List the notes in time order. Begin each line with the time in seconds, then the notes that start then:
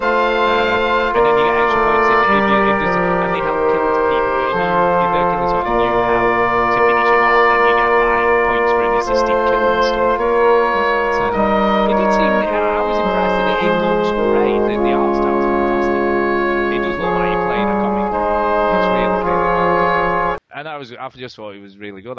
0.00 A3 F4 C5 F5
1.13 A#3 A#4 D5
1.67 A3
2.26 G3 G4
2.82 F3
3.37 D#3 C5
4.50 F3 A4
4.56 F4
5.64 A#2 A#4 D5
6.77 A#3
9.05 A3 C5
10.17 A#3 A#4 C#5
10.74 G#3
11.32 G3 D#4 D#5
11.91 C#5
12.44 G#3 G#4 C5
13.02 F#3
13.59 F3 G#3
14.15 D#3 F#4
14.72 C#3 F4 C#5
16.97 F3 F4 G#4
17.54 G3
18.11 G#3 D#4 C5
18.70 F#3
19.22 F3 F4 C#5